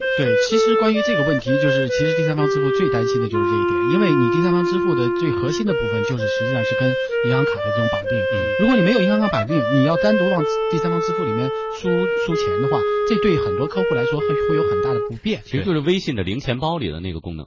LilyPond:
\new Staff \with { instrumentName = "clarinet" } { \time 4/4 \tempo 4 = 127 c''8 b'8 a'4 d''4 c''4 | b'4 g'2 f'4~ | f'1 | ais'4 c''2 ais'4 |
d''4 c''2~ c''8 d''16 e''16 | d''4 c''4 a'2~ | a'4 ais'4 gis'2~ | gis'4 ais'4 gis'2 | }